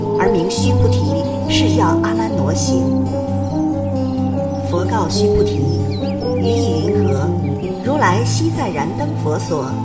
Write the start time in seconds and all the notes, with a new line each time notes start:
0.00 G#3
0.22 A#3
0.62 B3
1.06 C#4
1.45 D#4
1.86 E4
2.27 C#4
2.65 C4
3.10 C#4
3.51 D#4
3.71 C#4
3.91 C4
4.33 C#4
4.76 F#3
5.14 G#3
5.57 C#3
5.99 C#4
6.21 B3
6.42 A#3
6.81 G#3
7.02 F#3
7.22 F3
7.40 C#3
7.61 F#3